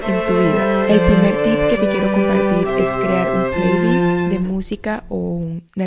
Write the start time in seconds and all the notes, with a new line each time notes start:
0.00 A3 A4 C5 E5
0.44 G3
0.88 F3 D5
1.29 D3
1.74 G3 G4 B4
2.64 C3 C5 E5
3.51 F3 F4 A5